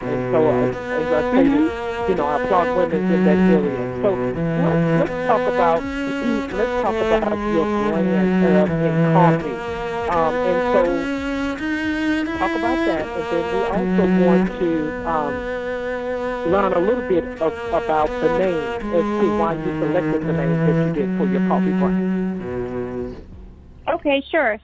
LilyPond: \new Staff \with { instrumentName = "cello" } { \time 4/4 \tempo 4 = 83 b,4 b4 ais4 b4 | fis4 b,4 e4 b4 | cis'4 b8 a8 gis4 fis4 | e4 ais4 b4 cis'4 |
dis'4 e'4 ais4 fis4 | b1 | ais4 b8 ais8 gis4 dis4 | e4 fis2 b,4 | }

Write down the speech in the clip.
And so, uh, as I stated, mm-hmm. you know, I applaud women in that area. So let's let's talk about let's talk about your brand uh, in coffee. Um, and so let's talk about that, and then we also want to. Um, learn a little bit of, about the name as to why you selected the name that you did for your coffee brand. Okay, sure.